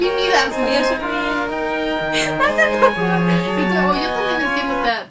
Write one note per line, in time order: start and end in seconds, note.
0.00 0.52 A#3
0.00 0.49 A#4
0.00 0.49 C#5
0.00 0.51 G5
0.49 1.00 C4
0.49 0.98 D#4
0.49 0.98 C5
0.49 1.00 G#5
0.98 1.49 D4
0.98 1.48 F4
0.98 2.44 A#4
0.98 1.50 F5
1.48 2.94 D#4
1.48 1.98 D#4
1.48 2.46 G5
2.00 2.47 D#3
2.44 2.96 G#3
2.44 2.91 C5
2.44 3.43 G#5
2.91 3.44 F3
2.91 3.68 G#4
2.91 3.89 C#5
3.44 3.93 F#3
3.44 3.93 A5
3.68 4.41 F#4
3.92 4.42 B3
3.92 4.39 D#5
3.92 4.90 G#5
4.39 4.90 C#4
4.39 4.90 F4
4.39 4.63 C#5
4.66 4.90 B4